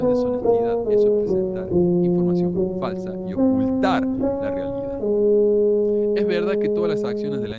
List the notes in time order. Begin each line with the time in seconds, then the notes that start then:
0.00 B3
0.43 A#3
0.84 G#3
1.27 F#3
1.70 F3
2.55 F#3
3.35 C4
4.20 C#4
5.00 G#3